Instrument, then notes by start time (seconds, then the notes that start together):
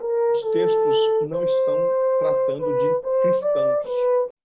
horn
0.00 A#4
0.42 A4
1.31 C5
2.59 B4
3.04 C5
3.42 D5
3.85 B4